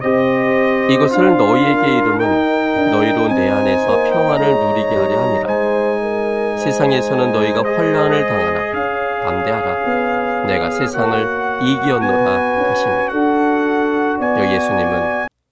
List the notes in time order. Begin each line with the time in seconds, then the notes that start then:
0.00 C4 G4 C5 D#5
1.09 D4 F4 F5
1.65 A#4
2.19 D#4 G5
2.75 D4
3.28 C4 C5 G#5
3.86 A#3
4.11 G5
4.35 G#3 C#5 A#5
4.92 G3
5.43 G#3 C5 G#5
6.01 A#4
6.57 C5
7.64 G#4 D#5
8.72 C#4 C#5 F5
9.84 B3
10.92 A#3 F#4 F#5
12.01 B3 B4 G#5
12.57 C#4
13.08 D4 A4 F#5
14.18 B3 D5 G#5